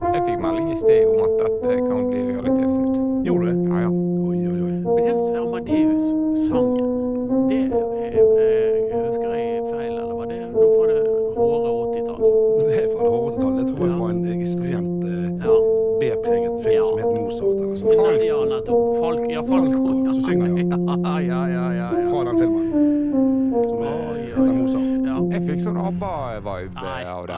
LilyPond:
\new Staff \with { instrumentName = "tuba" } { \time 4/4 \tempo 4 = 74 f'8 e'8 a4 b4 c'4 | f2 ais4 dis'4 | b4 c'8 ais8 a4 ais4~ | ais4 a4 ais4 a4 |
ais8 c'8 f2 a4 | ais8 a8 ais8 g8 a4 ais4 | c'4 f2 f'8 e'8 | d'8 c'8 ais4 c'4 f4 | }